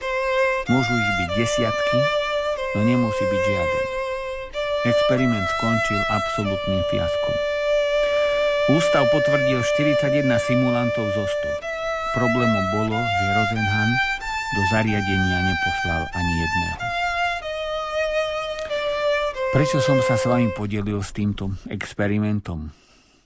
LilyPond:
\new Staff \with { instrumentName = "violin" } { \time 4/4 \tempo 4 = 93 c''4 f''4 d''2 | c''2. d''4 | e''2 d''2~ | d''1~ |
d''2 e''2 | f''4 g''4 a''4 g''4~ | g''4 a''4 f''4 dis''4~ | dis''4 d''4 c''2 | }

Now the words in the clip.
Môžu ich byť desiatky, no nemusí byť žiaden. Experiment skončil absolútnym fiaskom. Ústav potvrdil 41 simulantov zo 100. Problémom bolo, že Rosenhan do zariadenia neposlal ani jedného. Prečo som sa s vami podelil s týmto experimentom?